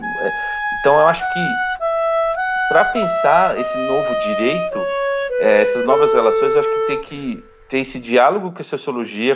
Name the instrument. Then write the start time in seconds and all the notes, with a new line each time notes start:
clarinet
0.00 G#5
1.18 F#5
1.79 E5
2.35 F#5
2.94 E5
3.53 D#5
4.71 C#5
5.29 B4
5.87 A4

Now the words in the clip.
É, então, eu acho que para pensar esse novo direito, é, essas novas relações, eu acho que tem que ter esse diálogo com a sociologia,